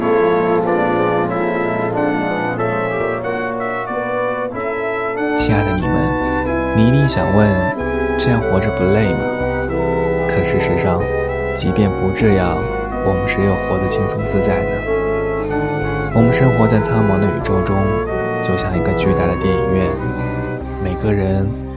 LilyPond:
<<
  \new Staff \with { instrumentName = "trumpet" } { \time 4/4 \tempo 4 = 93 cis''4 d''4 e''4 fis''4 | e''4 fis''8 e''8 d''4 e''4 | fis''8 g''8 a''4 gis''4 a''4 | gis''4 fis''2 e''4~ |
e''4 dis''8 e''8 fis''2 | dis''2 e''2 | fis''4 e''4 b'4 cis''4 | dis''4 e''8 cis''4. b'4 | }
  \new Staff \with { instrumentName = "horn" } { \time 4/4 a'4. gis'8 a'4. b'8 | cis''2 b'4 a'4~ | a'4 b'2 cis''4 | gis'4 cis''4 b'4 gis'4~ |
gis'2 fis'4 ais'4 | b'2. a'4~ | a'4 gis'2 a'4~ | a'4 gis'4 fis'8 e'8 dis'4 | }
  \new Staff \with { instrumentName = "trombone" } { \time 4/4 e'4 d'4 e'4 d'4 | a'8 g'8 fis'2 e'4 | d'8 e'8 fis'4 e'2~ | e'2 dis'4 b4~ |
b2 cis'4 fis'4~ | fis'2 b4 cis'4 | d'8 cis'8 b4 e'2 | fis'4 b4 ais4 fis4 | }
  \new Staff \with { instrumentName = "tuba" } { \time 4/4 a4 b4 cis'4 d'4 | a4 ais4 b4 cis'4 | d'4 dis'4 e'4 cis'4 | b4 a4 b4 e4~ |
e4 gis4 ais4 fis4 | b4. a8 gis4 a4 | d4 e2 a4 | fis4 e4 fis4 b,4 | }
>>